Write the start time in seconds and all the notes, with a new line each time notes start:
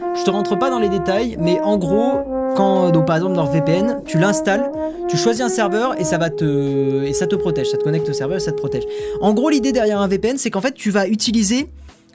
0.00 F4
1.35 D#4
1.79 C#4
2.24 C4
3.14 C#4
4.05 D#4
4.48 C#4
4.69 D#4
4.93 F4
5.39 F#4
5.58 F4
5.84 D#4
6.27 G#4